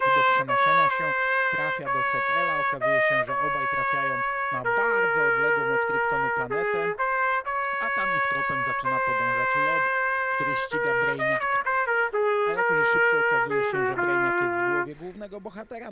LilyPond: \new Staff \with { instrumentName = "trumpet" } { \time 4/4 \tempo 4 = 129 c''4 cis''4 c''2 | cis''2 dis''4 cis''4~ | cis''2 ais'2~ | ais'2 gis'4 c''4 |
cis''2. c''4~ | c''2. ais'4 | dis''8 cis''8 c''8 ais'8 gis'4 ais'4~ | ais'4 gis'8 fis'8 f'2 | }